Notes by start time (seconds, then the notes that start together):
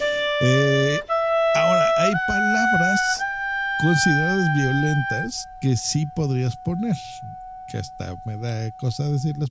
0.00 D5
1.08 E5
2.11 F#5
3.17 G5
5.27 F#5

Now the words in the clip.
Eh, ahora, hay palabras consideradas violentas que sí podrías poner, que hasta me da cosa decirlas